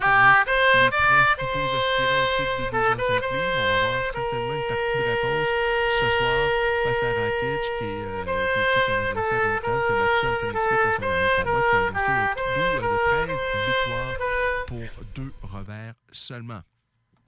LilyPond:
\new Staff \with { instrumentName = "oboe" } { \time 4/4 \tempo 4 = 131 g'4 c''4 d''4 c''4~ | c''2 a'8 b'8 c''4~ | c''4 ais'2.~ | ais'1~ |
ais'2 c''2 | a'4 ais'2 a'4 | c''4 ais'4 g'4 c''4 | ais'4 c''2 b'4 | }